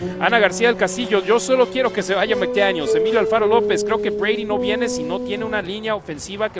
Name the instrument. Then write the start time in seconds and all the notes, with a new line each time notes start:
tuba
0.00 F#3
2.26 B3
2.83 A3
3.35 G#3
4.49 B3